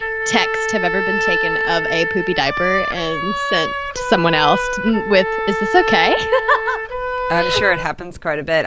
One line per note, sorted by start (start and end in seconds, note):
0.00 2.45 A4
2.45 2.94 D5
2.95 3.93 C#5
3.95 4.92 B4
4.92 6.89 A4
6.90 7.86 B4